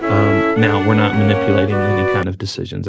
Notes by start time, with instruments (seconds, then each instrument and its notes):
0.00 double bass C#4, viola E4, horn A4, trumpet E5
0.55 double bass D4, viola D4, trumpet F#5
0.84 horn B4
1.12 double bass A#3, viola C#4, horn C#5
1.68 double bass B3, viola F#4, horn B4, trumpet D5